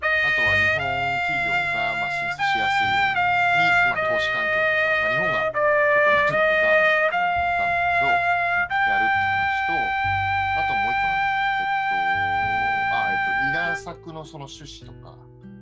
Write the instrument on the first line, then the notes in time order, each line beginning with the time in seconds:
trumpet
0.02 D#5
0.79 F5
2.38 G5
3.15 F5
3.95 D#5
5.54 D5
6.31 D#5
7.11 F5
8.69 G5